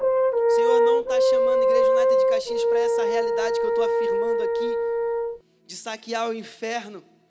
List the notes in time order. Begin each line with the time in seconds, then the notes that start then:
0.00 C5
0.32 A#4
1.06 C5
2.45 A#4